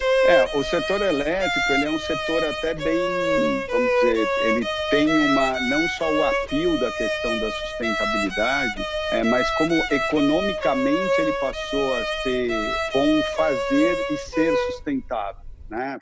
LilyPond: \new Staff \with { instrumentName = "violin" } { \time 4/4 \tempo 4 = 130 c''4 dis''2 f''4 | dis''2 cis''2 | b'4 cis''4 dis''4 e''4 | fis''4 cis''4 dis''2~ |
dis''4 e''4 fis''4 dis''4 | e''4 fis''8 e''8 dis''4 cis''4~ | cis''4 dis''2 e''4 | dis''4 cis''2 b'4 | }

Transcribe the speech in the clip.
É, o setor elétrico ele é um setor até bem, vamos dizer, ele tem uma não só o apio da questão da sustentabilidade, é, mas como economicamente ele passou a ser bom fazer e ser sustentável, né?